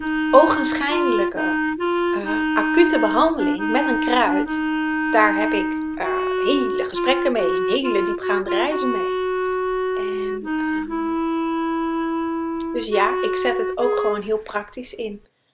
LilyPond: \new Staff \with { instrumentName = "clarinet" } { \time 4/4 \tempo 4 = 135 dis'2 f'4 dis'4 | f'4 dis'2~ dis'8 d'8 | dis'4. d'8 dis'2~ | dis'4. fis'2 f'8~ |
f'8 fis'4 f'4 fis'8 f'8 fis'8~ | fis'2.~ fis'8 dis'8~ | dis'8 e'2.~ e'8~ | e'4 fis'2 gis'4 | }